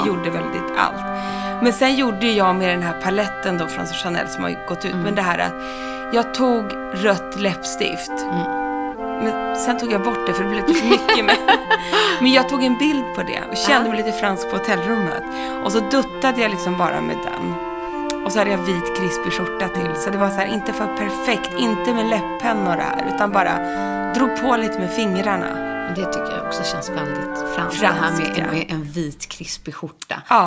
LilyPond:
<<
  \new Staff \with { instrumentName = "flute" } { \time 4/4 \tempo 4 = 67 c''4 d''4 e''2~ | e''4 dis''2.~ | dis''8 f''8 g''4 f''4 g''4~ | g''4 a''2 f''4 |
g''2 a''2~ | a''2 g''2 | a''4 g''4 f''4 e''4~ | e''4 d''4 c''4 b'4 | }
  \new Staff \with { instrumentName = "oboe" } { \time 4/4 g'1~ | g'1~ | g'2 c''4 d''4 | c''1 |
d''4 c''2. | d''2. c''4~ | c''4. ais'8 a'2~ | a'8 g'8 fis'8 g'8 a'8 fis'8 g'4 | }
  \new Staff \with { instrumentName = "clarinet" } { \time 4/4 e'4 b4 c'2~ | c'1~ | c'4 d'4 c'4 f'4 | e'4 f'2.~ |
f'4 e'4 f'2~ | f'2. e'4 | f'8 e'8 d'8 cis'8 d'2 | cis'4 a4 d'2 | }
  \new Staff \with { instrumentName = "bassoon" } { \time 4/4 c'4 g4 c2~ | c2 c'2~ | c'4 b4 a4 ais4 | c'4 f2 a4 |
ais4 c'4 f4 f'8 e'8 | d'8 c'8 ais8 a8 ais8 g8 c'4 | f4 e4 f8 g8 a4 | a,4 d8 e8 fis8 d8 g4 | }
>>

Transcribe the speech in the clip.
Det gjorde väldigt allt. Men sen gjorde jag med den här paletten då från Chanel som har gått ut. Mm. Men det här att jag tog rött läppstift. Mm. Men sen tog jag bort det för det blev lite för mycket. Men, men jag tog en bild på det och kände mig lite fransk på hotellrummet. Och så duttade jag liksom bara med den. Och så hade jag vit krispig skjorta till. Mm. Så det var så här, inte för perfekt, inte med läpppenna och det här. Utan bara drog på lite med fingrarna. Men det tycker jag också känns väldigt franskt. Franskt, det här med, ja. med en vit krispig skjorta Ja.